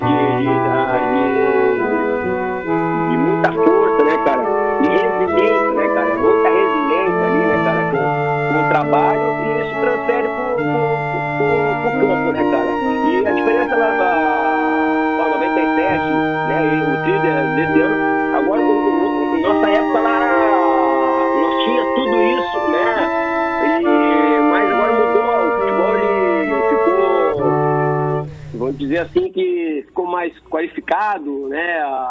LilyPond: <<
  \new Staff \with { instrumentName = "trumpet" } { \time 4/4 \tempo 4 = 68 b'1 | cis''4 d''4 e''8 d''8 cis''4 | d''4 f''4 e''2 | f''2 ais''4 gis''8 g''8~ |
g''1~ | g''4 ais''2.~ | ais''4 a''2 f''4~ | f''4 e''2 d''4 | }
  \new Staff \with { instrumentName = "saxophone" } { \time 4/4 fis'8 g'8 fis'4 e'8 fis'8 gis'4 | a'2 b'4 a'4~ | a'1~ | a'4 ais'2.~ |
ais'1~ | ais'2 dis''8 cis''8 c''4~ | c''4. d''8 e''4 d''4~ | d''2 cis''4 a'4 | }
  \new Staff \with { instrumentName = "saxophone" } { \time 4/4 d'8 e'8 d'8 cis'8 b4 e'4~ | e'4 fis'4 e'2 | a4 d'2 cis'4 | d'4. dis'8 f'8 dis'8 f'8 d'8 |
dis'1 | g'4 f'4 g'2~ | g'4 f'4 e'4 a'4 | ais'2 a'8 g'8 fis'4 | }
  \new Staff \with { instrumentName = "tuba" } { \time 4/4 b,4 b8 a8 gis8 fis8 e4 | a4 gis8 fis8 gis4 a4 | f8 e8 d4 a2 | d4 ais8 c'8 d'8 c'8 d'8 ais8 |
dis'2 dis2 | dis'4 d'4 dis'4 e'4~ | e'4 f'4 cis'4 d'4 | ais4 g4 a4 d4 | }
>>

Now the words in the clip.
De, de, de, de muita força, né, cara? De resiliência, né, cara? Muita resiliência ali, né, cara, com, com o trabalho e isso transfere pro, pro, pro, pro campo, né, cara? E a diferença lá da pô, 97, né, o tri de- desse ano, agora, o, o- nossa época lá, nós tinha tudo isso, né? E, mas agora mudou, o futebol ele ficou vamos dizer assim que ficou mais qualificado, né?